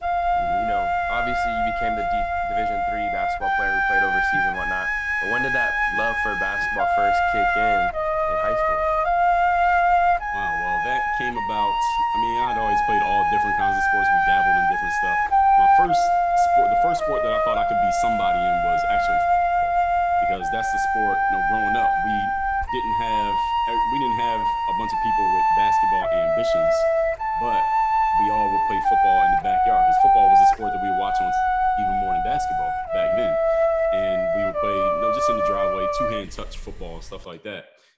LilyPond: \new Staff \with { instrumentName = "flute" } { \time 4/4 \tempo 4 = 53 f''2. g''4 | gis''2 f''4 dis''4 | f''4 gis''4 ais''4 gis''4 | g''4 gis''8 g''8 f''4 dis''8 f''8~ |
f''2 g''2 | ais''2 a''4 e''4 | a''4. g''8 fis''8 g''8 fis''4~ | fis''4 e''4. d''4. | }